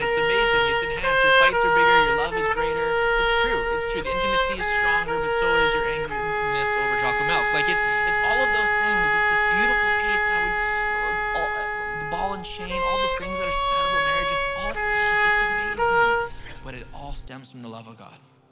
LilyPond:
\new Staff \with { instrumentName = "oboe" } { \time 4/4 \tempo 4 = 118 ais'2 c''4 ais'4~ | ais'8 a'8 ais'2. | c''4 gis'4 ais'2 | gis'1~ |
gis'1~ | gis'1~ | gis'4 c''4 cis''2~ | cis''4 gis'2 ais'4 | }